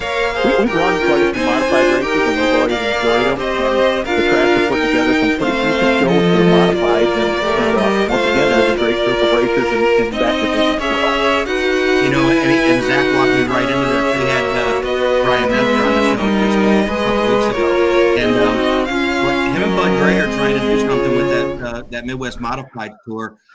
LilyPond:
<<
  \new Staff \with { instrumentName = "violin" } { \time 4/4 \tempo 4 = 89 f''4 g''4 gis''4 g''4 | f''4 dis''4 f''4 g''4 | f''4 dis''4 d''4. dis''8 | f''4 d''4 ais'4 dis''4 |
e''4 fis''4 gis''4 fis''4 | e''2 dis''4 e''4 | dis''2 cis''4 dis''4 | f''4 dis''2 cis''4 | }
  \new Staff \with { instrumentName = "violin" } { \time 4/4 cis''8 c''8 ais'4 c''4 ais'8 c''8 | d''4 c''4 ais'2 | c''4 a'4 ais'2 | c''4 ais'2 dis''4 |
cis''4 b'2. | cis''2 b'2 | ais'4 b'4 ais'4 gis'8 fis'8 | f'4 ais'4 gis'2 | }
  \new Staff \with { instrumentName = "viola" } { \time 4/4 ais'8 gis'8 g'8 f'8 dis'8 f'8 g'8 gis'8 | ais'8 gis'8 g'4 f'4 dis'4 | c'4 f'2 g'4 | f'2. dis'4 |
gis'4 fis'4 e'4 fis'4 | gis'4 fis'2 b8 cis'8 | dis'4 gis'4 f'4 dis'4 | cis'2 c'4 f'4 | }
  \new Staff \with { instrumentName = "cello" } { \time 4/4 ais4 dis'8 cis'8 c'8 d'8 dis'4 | ais4 c'4 d'4 dis'4 | a4 f4 ais4 a8 g8 | a4 ais2 c'4 |
cis'4 dis'4 e'4 dis'4 | cis'4 ais4 b4 gis4 | g4 gis4 ais4 c'4 | cis'4 fis4 gis4 cis4 | }
>>